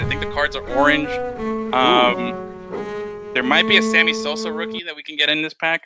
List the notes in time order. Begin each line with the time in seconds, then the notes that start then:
0.00 G#3
0.70 C#4
1.03 B3
1.37 A3
1.70 G#3
2.04 F#3
2.75 G#3
3.43 A3